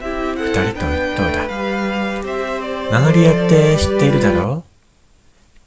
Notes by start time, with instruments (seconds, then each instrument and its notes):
0.00 cello C4, viola E4, violin G4 E5
0.36 violin A4 F#5
0.74 cello B3, viola D4, violin B4 G5
1.12 cello A3
1.48 cello G3, viola G4, violin F5
2.23 cello C4, violin C5 E5
2.61 violin D5
2.95 cello F3, viola A4
3.70 cello G3, viola G4, violin B4
4.08 viola F4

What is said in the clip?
二人と一頭だ。曲がり屋って知っているだろう？